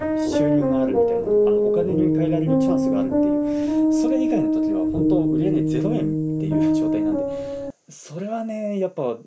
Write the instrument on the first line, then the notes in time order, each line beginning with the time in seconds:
tuba
0.00 D#4
0.32 D4
0.60 C4
0.93 A#3
1.25 G#3
1.88 D#3
2.46 C4
3.10 D4
3.67 D#4
4.95 D#3
6.50 D#4
7.11 C#4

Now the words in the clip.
収入があるみたいなあのお金に換えられるチャンスがあるっていう それ以外の時は本当売り上げ0円っていう状態なんで それはねやっぱ